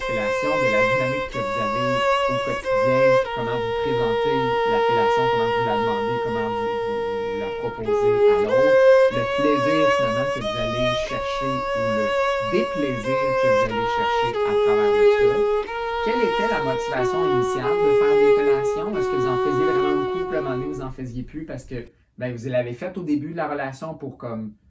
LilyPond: \new Staff \with { instrumentName = "violin" } { \time 4/4 \tempo 4 = 92 c''2 cis''2 | c''4 ais'2.~ | ais'1 | gis'4 c''4 cis''2 |
dis''4 cis''2. | c''4 ais'4 gis'2 | ais'2 fis'4 gis'4~ | gis'4 fis'2. | }